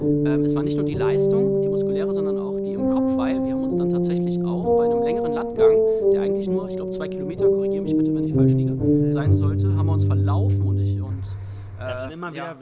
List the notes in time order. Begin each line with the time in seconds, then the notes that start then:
0.00 D3
0.93 G3
2.78 C4
3.70 F3
4.63 A#3
5.56 A3
6.00 G3
6.45 F#3
7.37 G3
7.83 D#3
8.33 C3
8.80 D3
9.24 G2